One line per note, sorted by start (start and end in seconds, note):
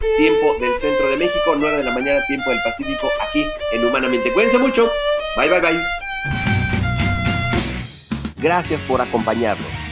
0.01 0.59 A4
0.59 0.79 B4
0.80 1.19 C5
1.19 1.59 D5
1.60 1.80 E5
1.81 1.99 F5
1.99 2.37 G5
2.37 2.77 F5
2.82 3.00 D#5
3.00 3.17 D5
3.17 3.57 D#5
3.59 3.99 D5
4.00 4.80 C5
4.81 5.19 D5
5.19 5.59 D#5
5.62 6.00 F5
6.00 6.80 G5
6.82 7.60 F5